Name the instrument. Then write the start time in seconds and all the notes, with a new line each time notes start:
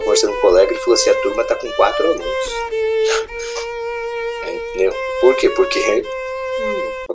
violin
0.00 A4
0.27 B4
0.56 C5
1.64 D5
2.20 C5
2.47 A#4
2.70 A4
3.27 A#4
4.90 C5
5.45 C#5
6.03 C5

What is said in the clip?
conversando com um colega, ele falou assim, a turma está com quatro alunos. é, entendeu? Por quê? Porque hum, a